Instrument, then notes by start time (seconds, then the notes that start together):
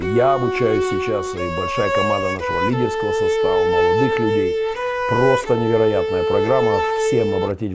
violin
0.01 F#4
1.36 C#5
2.39 B4
2.71 A4
4.75 B4
5.45 A4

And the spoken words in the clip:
я обучаюсь сейчас, и большая команда нашего лидерского состава, молодых людей. Просто невероятная программа. Всем обратить